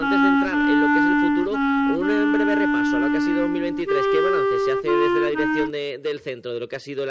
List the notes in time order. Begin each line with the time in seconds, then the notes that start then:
0.00 C#4
0.48 D4
1.49 C#4
1.98 D4
3.85 G4
4.84 F4
5.31 D#4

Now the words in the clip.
Antes de entrar en lo que es el futuro, un breve repaso a lo que ha sido 2023. ¿Qué balance se hace desde la dirección del centro de lo que ha sido el